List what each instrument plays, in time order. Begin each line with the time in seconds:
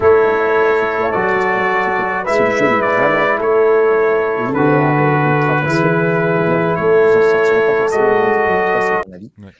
0.00 tuba A3, trombone E4, horn A4, trumpet C#5
1.11 tuba F#3, trombone F#4, trumpet D5
2.23 tuba G#3, trombone E4, horn B4, trumpet E5
2.81 trumpet D5
3.38 tuba A3, horn A4, trumpet C#5
4.52 tuba D3, trombone F#4, trumpet B4
5.64 tuba E3, trombone E4, horn G#4
6.76 tuba A3, horn A4, trumpet C#5
7.91 tuba G#3, trombone F#4, trumpet D#5
8.46 tuba F#3